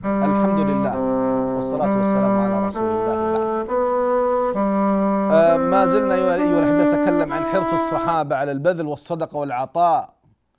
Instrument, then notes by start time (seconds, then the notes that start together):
bassoon
0.02 G3
0.90 C3
1.81 G3
2.74 A3
3.67 B3
4.53 G3
5.44 C4
6.36 D4
7.28 E4